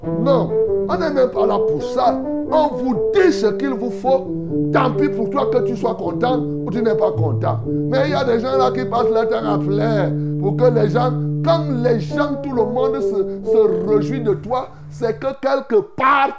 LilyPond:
\new Staff \with { instrumentName = "tuba" } { \time 4/4 \tempo 4 = 134 e4 a8 g8 fis4 g8 a8 | b8 c'8 d'8 c'8 b8 a8 g4~ | g4 fis8 e8 d4 g4 | a8 g8 fis8 e8 d4 a4 |
a,4 d4 fis4 g4 | a4 d2.~ | d2. d'8 cis'8 | b8 a8 g4 a4 d4 | }